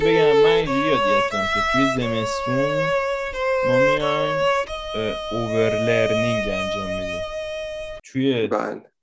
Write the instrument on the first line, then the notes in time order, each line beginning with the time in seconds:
violin
0.00 A4
0.65 C#5
1.30 E5
2.01 C#5
3.33 C5
3.99 C#5
4.67 D#5